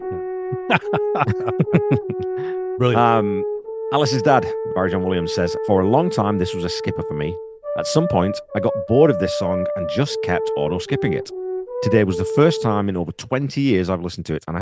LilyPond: \new Staff \with { instrumentName = "horn" } { \time 4/4 \tempo 4 = 149 fis'2 gis'4 fis'4 | gis'4 fis'2 gis'4~ | gis'4 a'2.~ | a'1~ |
a'2. d''4~ | d''4 cis''4 d''2~ | d''4 a'2 g'4 | fis'4 b'4 a'2 | }